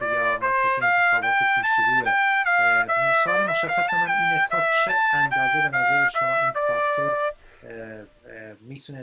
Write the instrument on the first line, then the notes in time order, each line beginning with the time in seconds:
trumpet
0.00 D5
0.41 C5
0.81 F5
1.22 G5
1.63 A5
2.05 G5
2.45 F5
2.87 E5
3.26 D5
3.47 E5
3.68 F5
3.88 A5
4.07 G5
4.50 E5
4.88 A5
5.30 G5
5.72 F5
6.14 E5
6.54 D5